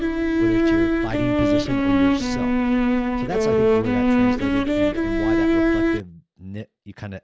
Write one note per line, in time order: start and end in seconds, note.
0.00 1.09 E4
1.12 1.66 D4
1.67 2.20 C#4
2.20 3.29 B3
3.31 3.84 A3
3.84 4.38 B3
4.39 4.66 C#4
4.66 4.93 D4
4.95 6.00 E4